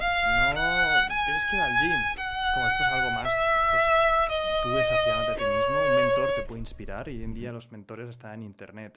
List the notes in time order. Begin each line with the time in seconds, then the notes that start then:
0.00 F5
0.55 F#5
1.09 G#5
2.16 F#5
3.23 E5
4.29 D#5
5.38 C#5